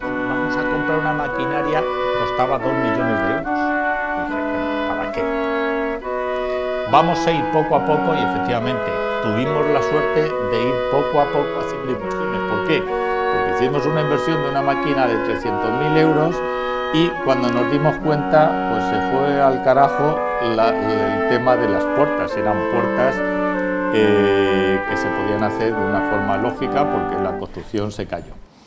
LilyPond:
<<
  \new Staff \with { instrumentName = "flute" } { \time 4/4 \tempo 4 = 70 b'4. cis''8 d''4 e''4 | fis''4 e''2 dis''4 | gis''4 fis''4 e''2 | dis''4 cis''2 fis''4 |
gis''2 fis''4 gis''4~ | gis''4 fis''2 d''4 | e''4 d''4 c''4 d''8 c''8 | b'4 a'2 g'4 | }
  \new Staff \with { instrumentName = "oboe" } { \time 4/4 fis'2 b'4 a'8 g'8 | fis'4 b'4 cis''4 b'4~ | b'4 ais'4 b'4 cis''4 | b'2 ais'4 cis''4 |
dis''4 cis''8 b'8 ais'4 dis''4 | cis''4 ais'2 fis'8 gis'8 | a'4. gis'8 a'2 | g'2 fis'4 d'4 | }
  \new Staff \with { instrumentName = "clarinet" } { \time 4/4 d'4. e'8 fis'4 e'4 | d'2 cis'4 fis'4 | e'8 dis'8 cis'4 gis'4 fis'4~ | fis'4 gis'4 fis'2~ |
fis'4 f'4 fis'2 | f'4 cis'2 b4 | c'4 d'4 e'4 d'4~ | d'4 e'4 d'8 c'8 b4 | }
  \new Staff \with { instrumentName = "bassoon" } { \time 4/4 b,4 b2 cis'4 | d'4 gis4 ais4 b4 | e4 fis4 gis4 ais4 | b4 e4 fis4 ais4 |
b4 cis'4 dis'8 cis'8 b4 | cis'4 fis2 b4 | a4 b4 a8 g8 fis4 | g4 c4 d4 g,4 | }
>>